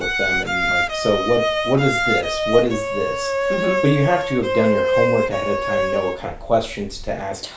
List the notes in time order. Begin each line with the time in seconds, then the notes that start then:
0.00 F#5
0.46 F5
0.89 D#5
1.78 F5
2.22 D#5
2.70 C#5
4.42 C5
5.31 C#5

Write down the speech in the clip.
with them and like so what what is this? What is this? hmm But you have to have done your homework ahead of time, know what kind of questions to ask.